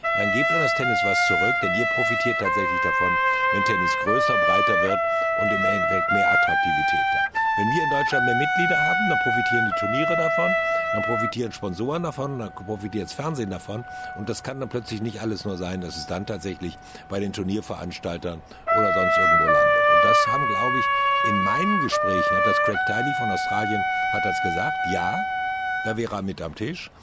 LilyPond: \new Staff \with { instrumentName = "trumpet" } { \time 4/4 \tempo 4 = 74 e''4 f''4 e''4 c''4~ | c''4 d''4 e''4. f''8 | g''4 a''4 fis''2 | e''2 fis''2~ |
fis''1~ | fis''2. e''4 | d''4 cis''2 d''4 | fis''1 | }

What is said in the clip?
dann gebt an das Tennis was zurück, denn ihr profitiert tatsächlich davon, wenn Tennis größer, breiter wird und im Endeffekt mehr Attraktivität da. Wenn wir in Deutschland mehr Mitglieder haben, dann profitieren die Turniere davon, dann profitieren Sponsoren davon, dann profitiert das Fernsehen davon und das kann dann plötzlich nicht alles nur sein, dass es dann tatsächlich bei den Turnierveranstaltern oder sonst irgendwo landet. Und das haben, glaube ich, in meinen Gesprächen, hat das Craig Tiley von Australien, hat das gesagt, ja, da wäre er mit am Tisch.